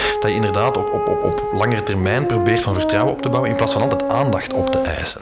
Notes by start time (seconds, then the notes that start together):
0.00 G#4
2.00 F#4
2.20 F4
2.67 D#4
3.12 C#4
4.46 C4